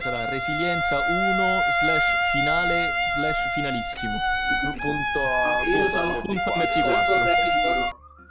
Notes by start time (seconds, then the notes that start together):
0.00 F5
3.96 F#5
4.78 G#5
6.35 F5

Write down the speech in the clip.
Sarà resilienza 1 slash finale slash finalissimo. Punto, Io punto sono- punto MP4. MP4. Io so il sottotitolo-